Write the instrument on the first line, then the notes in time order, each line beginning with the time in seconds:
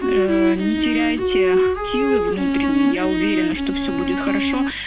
viola
0.00 F#4
0.28 E4
0.58 D#4
1.17 F#4
1.75 G#4
2.37 C#4
2.94 D#4
3.56 C#4